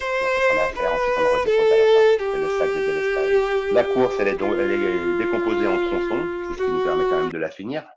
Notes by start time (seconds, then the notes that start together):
0.00 C5
0.75 B4
1.45 A4
2.18 G4
4.40 F4
6.57 F#4